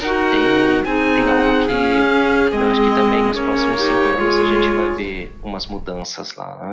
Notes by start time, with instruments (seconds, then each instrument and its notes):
0.00 cello D#4, clarinet F#4, violin A#4, oboe F#5
0.84 cello C4, clarinet D#4, violin G#4, oboe G#5
1.26 oboe F#5
1.67 clarinet C#4, cello C#4, oboe F5
2.51 cello G#3, clarinet C4, oboe D#5
3.34 cello A#3, clarinet C#4, oboe C#5
3.77 clarinet D#4, violin G4
4.17 cello G#3, clarinet F4, violin G#4